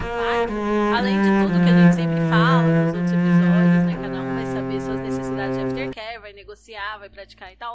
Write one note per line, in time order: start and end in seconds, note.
0.00 0.48 A#3
0.48 0.97 G#3
0.99 1.48 G3
1.48 1.96 F3
1.96 2.93 E3
2.93 3.91 F3
3.95 5.92 C3